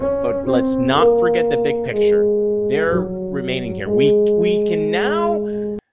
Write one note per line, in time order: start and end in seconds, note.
0.00 0.46 C#4
0.46 0.95 C4
0.98 1.92 A#3
1.92 2.89 G#3
2.91 3.85 F#3
3.85 5.79 G#3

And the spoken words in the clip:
but let's not forget the big picture they're remaining here. We we can now